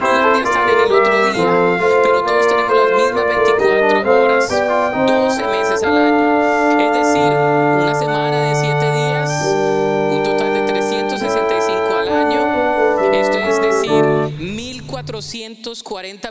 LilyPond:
<<
  \new Staff \with { instrumentName = "trumpet" } { \time 4/4 \tempo 4 = 134 c''4 d''4 e''4 f''4~ | f''4 d''4 c''4 d''4 | dis''4 f''4 g''2~ | g''4 f''2.~ |
f''2 fis''2~ | fis''8. g''2.~ g''16~ | g''2. fis''4~ | fis''4 e''2 d''4 | }
  \new Staff \with { instrumentName = "horn" } { \time 4/4 g'8 a'8 ais'2 a'4 | c''4 ais'4 c''4 ais'4~ | ais'4 c''4 d''4 c''4 | a'1~ |
a'1~ | a'4 ais'2.~ | ais'4 a'2. | b'2 a'8 g'8 fis'4 | }
  \new Staff \with { instrumentName = "trombone" } { \time 4/4 e'4 f'4 g'4 c'4 | f'1 | dis'8 d'8 c'4 g'8 f'8 dis'4 | e'4 d'2.~ |
d'1~ | d'1~ | d'4 e'2 d'4~ | d'2 cis'4 a4 | }
  \new Staff \with { instrumentName = "tuba" } { \time 4/4 c'4 ais8 a8 g4 f4 | a4 ais4 a4 ais8 a8 | g4 a4 b4 c'4 | cis'4 d'2. |
d1~ | d4 g2.~ | g4 cis'2 d'8 cis'8 | b8 a8 g4 a4 d4 | }
>>